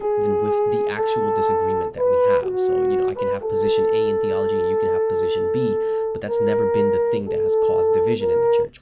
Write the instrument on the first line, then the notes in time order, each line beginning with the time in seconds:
horn
0.00 G#4
0.95 A4
1.96 B4
2.42 F#4
3.15 B4
3.41 A4
6.26 A#4
7.25 A4
8.19 A#4